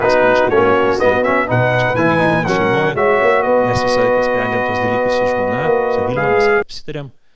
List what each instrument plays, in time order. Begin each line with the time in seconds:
0.00 tuba B3, trombone D#4, horn F#4, trumpet B4
0.49 tuba A#3, trombone C#4, trumpet C#5
0.99 trombone B3, tuba B3, trumpet D#5
1.23 trombone C#4, trumpet E5
1.46 tuba B2, trombone D#4, horn B4, trumpet F#5
1.94 tuba E3, trombone E4, trumpet G#5
2.18 trombone D#4
2.44 tuba F#3, trombone C#4, horn A#4, trumpet F#5
2.94 tuba G#3, trombone F#4, horn C#5, trumpet E5
3.21 tuba A#3
3.42 tuba B3, horn B4, trumpet D#5
5.64 tuba A#3
6.15 tuba G#3, trombone G#4, trumpet F5